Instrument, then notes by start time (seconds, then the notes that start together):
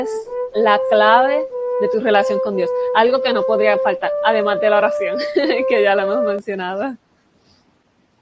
horn
0.00 A4
0.26 B4
0.52 C5
1.50 B4
2.01 C5
2.51 B4
3.05 C5
4.00 D5
5.40 C5
5.89 D5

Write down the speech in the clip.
es la clave de tu relación con Dios? Algo que no podría faltar, además de la oración, que ya lo hemos mencionado